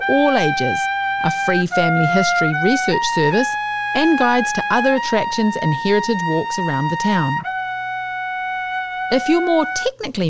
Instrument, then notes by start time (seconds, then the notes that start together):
trumpet
0.00 G5
1.70 F5
2.51 F#5
2.91 A#5
3.31 G#5
4.95 A#5
7.43 F#5